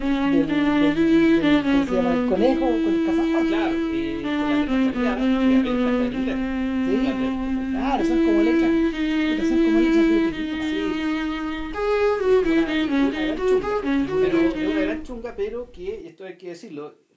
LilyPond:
\new Staff \with { instrumentName = "viola" } { \time 4/4 \tempo 4 = 128 cis'4 d'4 e'4 d'8 cis'8 | b4 e'2.~ | e'4 d'4 c'8 b8 c'4 | b4 c'2.~ |
c'4 e'2 dis'4 | e'2 dis'2~ | dis'4 gis'4 fis'8 e'8 dis'8 cis'8 | dis'8 fis'8 gis'8 cis'8 fis'8 e'8 dis'4 | }